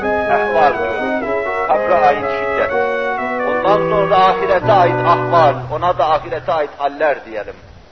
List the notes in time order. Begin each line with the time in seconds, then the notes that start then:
0.00 C4 G#4 D#5 G#5
0.24 G#3 F#4
0.47 E4 C5
0.73 A#3 C#5 F#5
0.95 C4 D#4 D#5
1.21 C#4 E4 G#4 E5
1.45 F#4 A#4
1.68 G#3 G#4 C5 D#5
2.18 C#4 C#5 E5
2.69 A#3 F#4 F#5
3.17 B3 B4 E5
3.39 D5
3.62 E3 G4 C#5
4.12 F#3 F#4 A#4
4.39 E4
4.59 B2 D4 F#4 B4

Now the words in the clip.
ehval diyoruz. Kabre ait şiddet. Ondan sonra ahirete ait ahval, ona da ahirete ait haller diyelim.